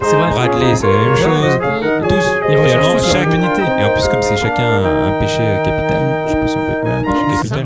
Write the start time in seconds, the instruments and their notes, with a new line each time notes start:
0.00 tuba G#3, trombone D#4, horn G#4, trumpet C5
0.39 tuba C#4, trombone C#4, horn F4, trumpet G#4
0.59 tuba C4, trombone D#4
0.81 tuba A#3, trombone F4, horn A#4, trumpet C#5
0.99 tuba G#3
1.19 tuba F#3, trombone F#4
1.40 tuba F3, horn C5, trumpet D#5
1.59 tuba C#3, trombone G#4, horn C#5, trumpet F5
1.81 tuba D#3, trombone A#4, horn D#5, trumpet F#5
2.01 tuba F3, trombone G#4, horn C#5, trumpet G#5
2.23 tuba F#3
2.41 tuba G#3, horn C5, trumpet D#5
2.59 tuba A#3
2.83 tuba C4
3.02 tuba D4, trumpet F5
3.21 tuba D#4, trombone G4, horn A#4, trumpet G5
3.41 tuba D4, trombone F4
3.59 trombone D#4, horn C5
3.66 tuba C4
3.82 tuba A#3
4.02 tuba G#3, trumpet F5
4.42 tuba A#3, trombone D4, horn A#4
4.81 tuba D#3, trombone D#4, trumpet G5
6.26 tuba D#4
6.84 trumpet G#5
7.03 tuba D4, trombone F4, trumpet A#5